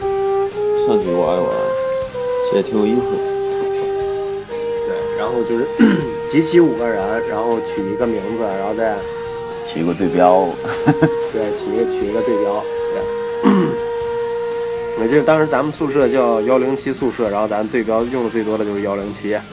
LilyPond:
\new Staff \with { instrumentName = "horn" } { \time 4/4 \tempo 4 = 114 g'4 gis'4 c''2 | b'4 g'2.~ | g'8 ais'2.~ ais'8~ | ais'1~ |
ais'2. gis'4 | ais'4. gis'8 fis'4 b'4 | ais'1~ | ais'2 gis'2 | }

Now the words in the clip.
上去玩一玩，也挺有意思。对，然后就是集齐五个人，然后取一个名字，然后再取一个对标，对取一个取一个对标，对。我记得当时咱们宿舍叫幺零七宿舍，然后咱对标用的最多的就是幺零七，